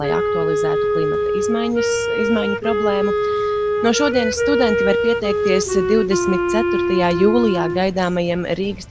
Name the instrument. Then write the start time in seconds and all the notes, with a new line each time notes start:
clarinet
0.00 G#4
1.72 A#4
2.61 G#4
3.92 A#4
4.12 B4
4.36 A#4
5.21 G#4
5.65 F#4
6.08 F4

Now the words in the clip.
lai aktualizētu klimata izmaiņas, izmaiņu problēmu. No šodienas studenti var pieteikties 24. jūlijā gaidāmajam Rīgas